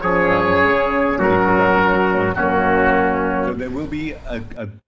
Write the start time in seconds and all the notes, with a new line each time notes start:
0.00 F3 C#4 G#4 C#5
0.62 C#3
1.18 F#3 F#4 A#4
2.34 F#2 A#3 C#4 F#4